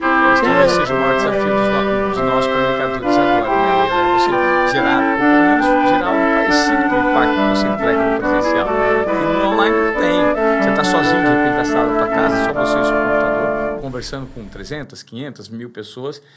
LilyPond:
<<
  \new Staff \with { instrumentName = "flute" } { \time 4/4 \tempo 4 = 139 c''4. d''8 e''4 d''4~ | d''4 e''2 f''4 | g''4 a''4 g''2 | fis''4 g''4 e''4 fis''4~ |
fis''4 e''2 d''4~ | d''2 cis''4 d''4 | e''4 fis''2 e''4~ | e''4 d''2. | }
  \new Staff \with { instrumentName = "oboe" } { \time 4/4 g'4 a'8 b'8 c''4 b'4~ | b'4 c''2 b'4 | c''2 d''4 f''8 a'8~ | a'4 b'4 a'2 |
b'2 a'8 g'8 fis'8 gis'8 | a'4 b'4 a'4. gis'8 | a'2.~ a'8 e'8 | a'8 g'8 f'2. | }
  \new Staff \with { instrumentName = "clarinet" } { \time 4/4 e'4 f'4 g'2~ | g'2. f'4 | g'4 f'2 e'4 | d'2 e'4 d'4~ |
d'2 cis'4 d'8 e'8 | fis'4 e'2 d'4 | cis'4 d'2. | cis'4 a2. | }
  \new Staff \with { instrumentName = "bassoon" } { \time 4/4 c'4 f4 c4 g4~ | g4 c'2 d'4 | e'4 f'4 b4 cis'4 | d'4 b4 cis'4 d'8 cis'8 |
b8 a8 g4 a4 b4 | a4 gis4 a4 b4 | a8 g8 fis8 e8 d4 a4 | a,4 d2. | }
>>